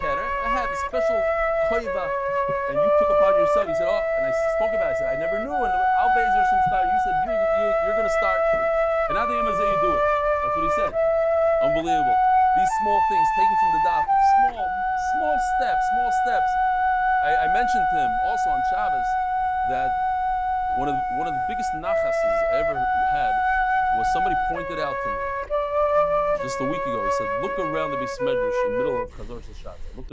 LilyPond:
\new Staff \with { instrumentName = "flute" } { \time 4/4 \tempo 4 = 66 cis''4 e''4 cis''4 d''4 | e''2 fis''2 | e''2 d''2 | e''4 fis''4 a''4. g''8 |
fis''1~ | fis''1 | e''4 fis''2 cis''4 | d''4 cis''2 b'4 | }